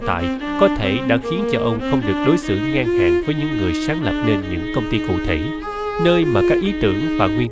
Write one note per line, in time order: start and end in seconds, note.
0.00 0.18 A#3
0.18 0.38 C4
0.40 0.80 D4
0.80 1.20 C4
1.23 1.80 A#3
1.80 2.00 C4
2.01 2.41 D4
2.42 2.82 D#4
2.84 3.22 F4
3.22 4.01 D#4
4.01 4.41 D4
4.42 5.62 D#4
5.62 6.22 G#4
6.22 6.63 F4
6.66 7.45 D#4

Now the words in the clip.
tại có thể đã khiến cho ông không được đối xử ngang hàng với những người sáng lập nên những công ty cụ thể, nơi mà các ý tưởng và nguyên